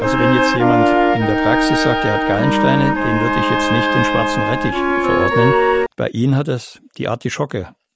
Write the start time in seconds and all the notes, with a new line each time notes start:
0.00 C4 D#4 C5 G#5
0.57 D4 F4 A#4 F5
1.17 D#4 G5
2.36 G3 A#5
2.94 G#3 C5 G#5
4.69 C#4 F4 C#5
5.02 C4
5.29 A#3 F#4 A#5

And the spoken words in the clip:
Also wenn jetzt jemand in der Praxis sagt, er hat Gallensteine, den würde ich jetzt nicht den schwarzen Rettich verordnen. Bei Ihnen hat es die Artischocke